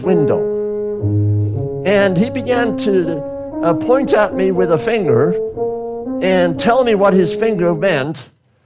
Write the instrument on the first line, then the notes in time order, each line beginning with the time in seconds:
tuba
0.01 G#3
1.00 G#2
1.54 C#3
1.99 C#4
2.51 C4
3.03 C#4
3.52 D#4
4.05 C#4
4.32 C4
4.54 A#3
5.02 A3
5.56 A#3
6.05 C4
6.55 C#4
7.05 G#3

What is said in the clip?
window. And he began to uh, point at me with a finger and tell me what his finger meant